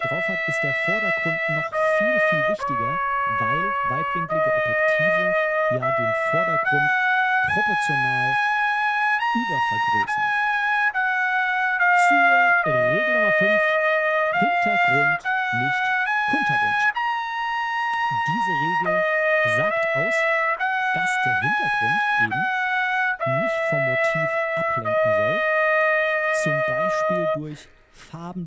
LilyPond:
\new Staff \with { instrumentName = "trumpet" } { \time 4/4 \tempo 4 = 70 e''2 dis''4 cis''4~ | cis''4 dis''4.~ dis''16 e''4 fis''16~ | fis''8. gis''2 ais''4 gis''16~ | gis''8. fis''4 f''4 dis''4~ dis''16~ |
dis''8. f''4 fis''4 gis''4 ais''16~ | ais''2 dis''4 e''4 | fis''4 gis''4 fis''4 e''4~ | e''4 dis''2. | }